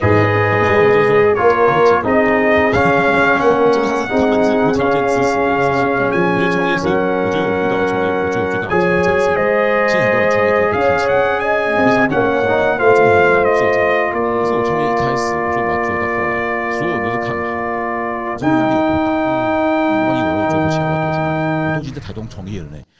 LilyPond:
<<
  \new Staff \with { instrumentName = "trumpet" } { \time 4/4 \tempo 4 = 88 dis''2 cis''4 dis''4 | f''4 fis''2 f''4~ | f''4 gis''4 fis''2~ | fis''8. gis''4 dis''2 f''16~ |
f''16 fis''8 gis''4 fis''4 f''4 dis''16~ | dis''8. d''2.~ d''16~ | d''2. g''4~ | g''1 | }
  \new Staff \with { instrumentName = "horn" } { \time 4/4 b'2 ais'4 gis'4~ | gis'4 ais'4 gis'2~ | gis'2 ais'2~ | ais'8. cis''4 c''2 cis''16~ |
cis''8. dis''4 cis''4 c''4~ c''16~ | c''8. ais'2.~ ais'16~ | ais'1~ | ais'1 | }
  \new Staff \with { instrumentName = "trombone" } { \time 4/4 gis'2 f'4 dis'4 | cis'2 dis'4 cis'4~ | cis'1~ | cis'8. gis'2.~ gis'16~ |
gis'4.~ gis'16 cis'8 dis'8 f'4~ f'16~ | f'1~ | f'2. dis'4~ | dis'1 | }
  \new Staff \with { instrumentName = "tuba" } { \time 4/4 gis,4 gis4 ais4 c'4 | cis'4 ais4 c'4 cis'4~ | cis'4 f4 fis2~ | fis8. f8 fis8 gis2 cis'16~ |
cis'4~ cis'16 c'8 ais4 a4~ a16~ | a8. ais2.~ ais16~ | ais2. dis'4~ | dis'2 dis2 | }
>>